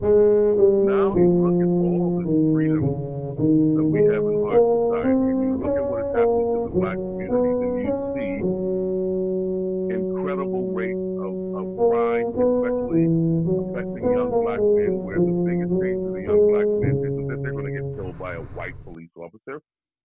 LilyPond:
\new Staff \with { instrumentName = "tuba" } { \time 4/4 \tempo 4 = 107 gis4 g4 f2 | dis4 cis4 dis4 gis4 | ais4 c'4 cis'4 ais4 | fis4 b4 cis'4 fis4~ |
fis1~ | fis4 ais4 b4 e4 | fis4 b8 ais8 gis8 fis8 f4 | fis4 gis4 cis2 | }